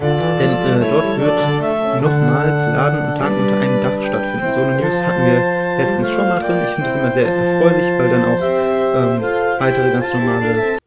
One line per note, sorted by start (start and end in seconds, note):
0.00 0.19 D3
0.00 0.79 F4
0.00 3.20 A4
0.00 0.80 D5
0.19 0.39 E3
0.40 0.60 F3
0.61 0.81 G3
0.79 1.01 A3
0.79 1.17 E4
0.79 1.20 C#5
1.01 1.19 G3
1.17 1.39 F#3
1.17 1.77 D4
1.17 1.61 D5
1.41 1.59 D3
1.59 1.99 A3
1.59 2.01 E5
1.82 2.02 C#4
2.00 3.19 D3
2.00 4.43 D4
2.00 3.18 F#5
3.18 4.37 G3
3.18 4.40 B4
3.18 3.98 D5
4.02 4.82 G5
4.37 4.77 C4
4.37 4.79 E4
4.37 6.40 C5
4.79 5.80 F3
4.79 6.79 F4
4.79 6.02 A5
5.83 6.01 G3
6.01 6.40 A3
6.01 6.41 F5
6.40 6.80 A#3
6.40 6.79 D5
6.40 7.21 G5
6.79 7.20 C4
6.79 7.19 E4
6.79 10.38 C5
7.20 8.42 F3
7.20 8.39 F4
7.20 8.40 A5
8.39 9.20 C4
8.39 9.18 G4
8.39 9.20 E5
9.18 9.58 F4
9.18 9.58 A4
9.18 9.60 F5
9.58 9.98 E4
9.58 9.98 G4
9.58 10.00 G5
9.98 10.18 F4
9.98 10.17 F4
9.98 10.79 A5
10.17 10.37 E4
10.17 10.40 G4
10.38 10.60 D4
10.38 10.79 A4
10.38 10.57 F5
10.57 10.79 C4
10.57 10.77 E5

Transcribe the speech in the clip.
Denn äh, dort wird nochmals Laden und Tanken unter einem Dach stattfinden. So eine News hatten wir letztens schon mal drin. Ich finde es immer sehr erfreulich, weil dann auch ähm, weitere ganz normale